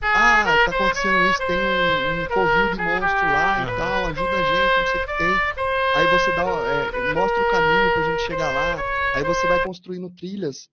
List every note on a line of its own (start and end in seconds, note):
0.02 0.45 G#4
0.45 0.68 A#4
0.71 0.94 C5
0.94 1.39 C#5
1.39 2.29 C5
2.29 2.75 A#4
2.78 3.00 G#4
3.00 3.67 G4
3.67 4.13 B4
4.16 5.07 C5
5.07 5.53 D5
5.56 6.45 C5
6.45 6.91 A#4
6.92 7.14 B4
7.14 8.30 A#4
8.31 8.76 C5
8.76 9.22 C#5
9.22 9.67 C5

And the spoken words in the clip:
Ah, tá acontecendo isso, tem um, um covil de monstro lá Aham. e tal, ajuda a gente, não sei o que tem. Aí você dá, é, mostra o caminho pra gente chegar lá. Aí você vai construindo trilhas.